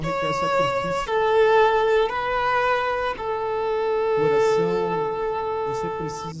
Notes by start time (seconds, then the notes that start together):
0.02 C#5
1.06 A4
2.09 B4
3.17 A4